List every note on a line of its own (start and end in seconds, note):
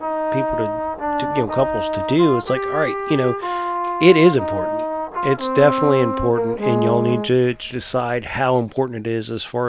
0.00 0.97 D#4
0.98 1.47 D4
1.49 2.18 D#4
2.18 2.43 F4
2.47 3.41 G4
3.41 4.37 F4
4.37 5.10 D#4
5.15 5.38 F4
5.38 6.32 C4
6.32 6.57 A#3
6.57 7.31 G#3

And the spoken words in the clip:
people to, to, you know, couples to do. It's like, all right, you know, it is important. It's definitely important, and y'all need to, to decide how important it is as far